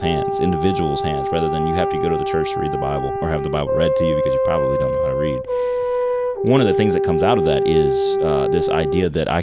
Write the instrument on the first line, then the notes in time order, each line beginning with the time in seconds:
horn
0.00 G4
3.65 C5
5.46 B4
6.36 G4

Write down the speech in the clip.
hands, individuals' hands, rather than you have to go to the church to read the Bible or have the Bible read to you because you probably don't know how to read one of the things that comes out of that is uh, this idea that I